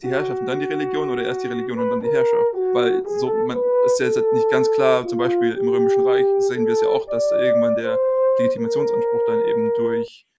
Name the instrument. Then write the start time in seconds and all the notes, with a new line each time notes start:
horn
0.02 F#4
1.75 B4
2.03 A#4
2.53 F#4
3.04 G#4
3.26 A4
3.52 B4
4.00 A4
5.03 F4
5.53 G4
6.54 A4
7.07 D5
7.83 C5
8.57 A#4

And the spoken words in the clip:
die Herrschaft und dann die Religion oder erst die Religion und dann die Herrschaft? Weil so, man ist ja jetzt nicht ganz klar, zum Beispiel im Römischen Reich sehen wir es ja auch, dass da irgendwann der Legitimationsanspruch dann eben durch,